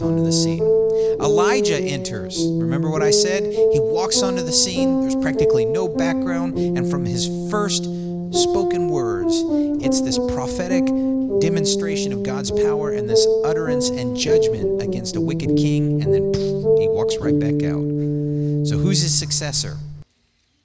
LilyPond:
\new Staff \with { instrumentName = "tuba" } { \time 4/4 \tempo 4 = 101 e4 a4 gis4 fis4 | e4 gis4 a4 b4 | c'4 a4 c'4 f4~ | f2 f'4. e'8 |
d'8 c'8 b4 c'4 g4~ | g4 gis4 a4 b4 | a8 g8 fis8 e8 d4 g4 | a4 d2. | }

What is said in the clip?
onto the scene. Elijah enters. Remember what I said? He walks onto the scene. There's practically no background. And from his first spoken words. It's this prophetic demonstration of God's power and this utterance and judgment against a wicked king, and then poof, he walks right back out. So, who's his successor?